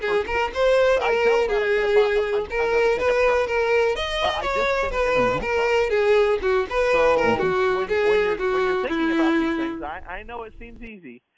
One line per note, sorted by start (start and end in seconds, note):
0.00 0.25 G#4
0.26 0.51 A#4
0.54 0.99 C5
0.99 1.48 A#4
1.48 2.46 G#4
2.50 2.98 A#4
2.98 3.46 B4
3.46 3.95 A#4
3.95 4.42 D#5
4.42 4.91 C#5
4.91 5.40 B4
5.41 5.90 A#4
5.90 6.39 G#4
6.41 6.66 F#4
6.70 7.16 B4
7.16 7.38 A#4
7.38 7.87 F#4
7.88 8.37 G#4
8.38 8.87 F#4
8.88 9.87 E4